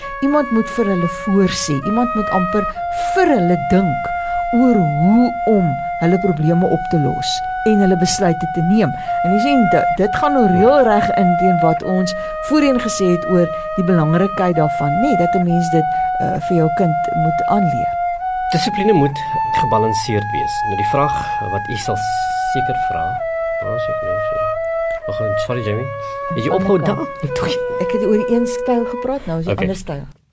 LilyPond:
\new Staff \with { instrumentName = "flute" } { \time 4/4 \tempo 4 = 66 cis''2 dis''4 f''4~ | f''2. fis''4~ | fis''2 f''4 fis''4 | f''4 dis''2. |
f''4 fis''4 f''2 | fis''8 gis''8 a''4 gis''2 | fis''4. e''8 dis''4 e''8 dis''8 | cis''2 b'2 | }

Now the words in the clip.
Iemand moet vir hulle voorsê, iemand moet amper vir hulle dink oor hoe om hulle probleme op te los en hulle besluite te neem. En jy sien dit, dit gaan nou reël reg in teen wat ons voorheen gesê het oor die belangrikheid daarvan, nê, nee, dat 'n mens dit uh, vir jou kind moet aanleer. Dissipline moet gebalanseerd wees. Nou die vraag wat u sal seker vra, waar is ek nou so? Wag, sorry Jamie. Is jy ophou daar? Ek, ek het oor een styl gepraat, nou is 'n okay. ander styl.